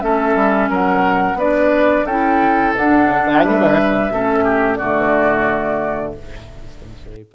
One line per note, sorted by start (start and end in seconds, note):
0.00 0.35 A3
0.00 1.36 C#4
0.00 0.69 A4
0.00 0.69 E5
0.35 0.69 G3
0.69 1.34 F#3
0.69 1.37 A#4
0.69 1.39 F#5
1.34 2.02 B3
1.34 2.07 D4
1.34 2.05 B4
1.34 2.06 D5
2.05 2.73 C#4
2.05 2.77 E4
2.05 3.42 A4
2.05 2.74 G5
2.76 3.43 D4
2.76 4.11 D4
2.76 3.42 F#5
3.42 4.11 G3
3.42 4.12 B4
3.42 4.75 E5
4.11 4.79 A3
4.11 4.79 C#4
4.11 4.44 A4
4.44 4.78 G4
4.75 6.16 D3
4.75 6.16 A3
4.75 6.14 F#4
4.75 6.12 D5